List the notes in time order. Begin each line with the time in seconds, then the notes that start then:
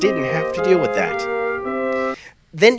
0.00 C4 G4 C5 D#5
0.27 A#3
0.56 G#3 G#4 F5
1.04 A#3 G4 A#4
1.62 C4 C5 E5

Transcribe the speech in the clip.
didn't have to deal with that. Then